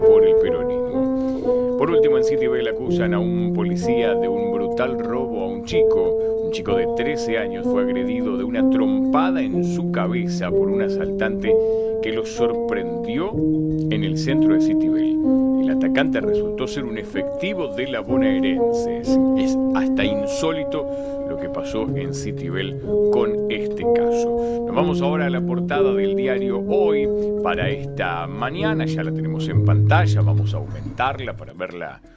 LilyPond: \new Staff \with { instrumentName = "tuba" } { \time 4/4 \tempo 4 = 63 a8 b8 c'8 b8 a4 f4 | ais2 a4 ais4 | b4 c'4 f4 g4 | a4 ais4 dis4 dis'4 |
c'4 gis4 cis'4 c'8 ais8 | c'4 cis'2 cis4 | gis4 ais4 f4 g4 | gis4 cis4 dis4 gis,4 | }